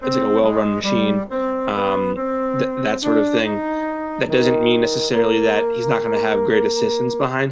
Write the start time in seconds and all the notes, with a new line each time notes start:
0.01 C4
0.42 G#3
0.82 G3
1.30 C4
1.74 B3
2.15 C4
3.02 D4
3.43 D#4
4.27 D#3
5.12 A#3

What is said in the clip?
it's like a well-run machine, um, th- that sort of thing. That doesn't mean necessarily that he's not going to have great assistance behind